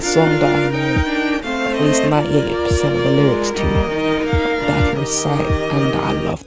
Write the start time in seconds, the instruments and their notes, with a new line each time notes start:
0.00 cello D4, viola F4, violin A#4 F5
0.70 cello D#4, viola D#4, violin G5
1.05 viola D4
1.42 cello A3, viola C4, violin C5 F5
1.74 violin D#5
2.11 cello A#3, viola F4, violin A#4 D5
3.18 cello G#3
3.55 cello G3, viola A#3, violin D#5
3.87 cello D#3, viola D#4
4.22 cello A#3, violin F5
4.59 cello A#2, viola D4
4.95 cello D#3, viola G4, violin D#5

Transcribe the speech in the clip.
song that I know at least ninety-eight percent of the lyrics to that I can recite and that I love